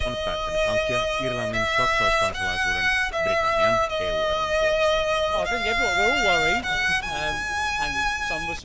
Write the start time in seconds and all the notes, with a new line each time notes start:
0.00 D#5
1.53 E5
2.33 F#5
3.12 E5
3.89 D#5
5.45 F5
6.63 F#5
7.01 G#5